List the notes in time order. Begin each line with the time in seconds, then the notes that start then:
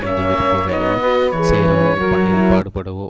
0.00 A#3 C#4 C#5 E5
0.69 B3 D#4 D#5
1.01 F#4 B4
1.30 E3 G#4 C#5
1.65 C#4
1.97 F#3 F#4 A#4
2.31 E4